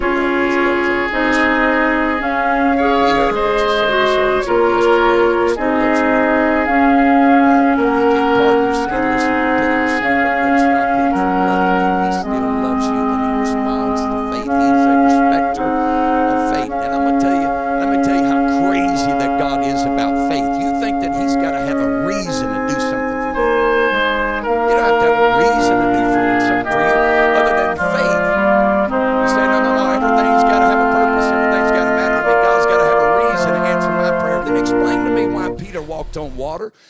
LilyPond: <<
  \new Staff \with { instrumentName = "flute" } { \time 4/4 \tempo 4 = 54 cis''4 dis''4 f''4 dis''4 | cis''4 dis''4 f''4 fis''4~ | fis''4 f''4 fis''4 dis''4~ | dis''4 f''4 fis''4 f''4~ |
f''2.~ f''8 dis''8 | gis''2 f''2 | dis''4 d''4 c''4 f''4 | dis''4 d''4 c''4 ais'4 | }
  \new Staff \with { instrumentName = "oboe" } { \time 4/4 gis'2~ gis'8 cis''8 c''4 | ais'4 gis'2 ais'4 | gis'2 ais'4 gis'4~ | gis'1~ |
gis'1~ | gis'4 c''4 ais'4. gis'8 | g'4 f'4 dis'4 f'4~ | f'1 | }
  \new Staff \with { instrumentName = "clarinet" } { \time 4/4 f'4 dis'4 cis'8 gis'4 fis'8 | f'4 dis'4 cis'2 | dis'4 cis'2 c'4~ | c'4 cis'4 dis'4 cis'4~ |
cis'1 | dis'2. d'4 | ais4 gis8 ais8 c'2~ | c'4 ais4 a4 d'4 | }
  \new Staff \with { instrumentName = "bassoon" } { \time 4/4 cis'4 c'4 cis'4 gis4 | ais4 c'4 cis'4 ais4 | c'4 cis'4 fis4 gis4~ | gis4 cis'4 c'4 cis'4~ |
cis'4 cis2 cis'4 | c'4 ais8 gis8 ais4 ais,4 | dis4 f8 g8 gis4 a4~ | a4 ais4 f4 ais,4 | }
>>